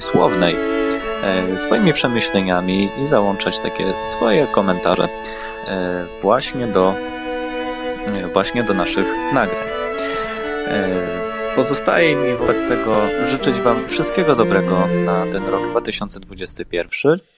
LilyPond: <<
  \new Staff \with { instrumentName = "violin" } { \time 4/4 \tempo 4 = 121 e''2. fis''4 | gis''4 a''2.~ | a''1~ | a''4 fis''2.~ |
fis''4 gis''4 a''4 e''4~ | e''4 fis''4 e''2 | d''4 e''4 f''4 e''4 | d''4 c''2 ais'4 | }
  \new Staff \with { instrumentName = "violin" } { \time 4/4 b'4 a'4 cis''4 d''8 cis''8 | b'4 cis''2.~ | cis''1~ | cis''4 b'2.~ |
b'2 a'8 b'8 cis''8 d''8 | e''4. d''8 cis''2 | b'4 a'8 g'8 a'4 g'4 | f'8 ais'4. a'4 f'4 | }
  \new Staff \with { instrumentName = "viola" } { \time 4/4 g'8 fis'8 e'4 a'2 | e'1~ | e'1~ | e'4 dis'2.~ |
dis'4 e'2 a'4~ | a'1 | fis'4 e'4 d'8 c'8 ais8 c'8 | d'8 dis'8 f'8 c'8 f'8 dis'8 d'4 | }
  \new Staff \with { instrumentName = "cello" } { \time 4/4 e'8 d'8 cis'4 a4 d'4 | e'4 a2.~ | a1~ | a4 b2.~ |
b4 e'8 d'8 cis'8 b8 a8 b8 | cis'8 a8 d'4 a2 | b4 cis'4 d'4 g8 a8 | ais4 f2 ais,4 | }
>>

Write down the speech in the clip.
słownej E, swoimi przemyśleniami i załączać takie swoje komentarze e, właśnie do, e, właśnie do naszych nagrań. Pozostaje mi wobec tego życzyć Wam wszystkiego dobrego na ten rok 2021